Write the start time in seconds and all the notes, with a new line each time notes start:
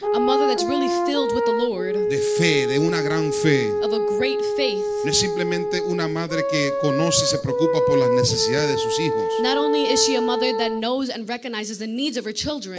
0.01 G#4
0.57 F4
1.13 A#4
1.75 G#4
6.28 C#5
7.46 B4
8.28 A4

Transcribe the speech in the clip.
A mother that's really filled with the Lord de fe, de una gran fe. of a great faith. No es simplemente una madre que conoce y se preocupa por las necesidades de sus hijos. Not only is she a mother that knows and recognizes the needs of her children,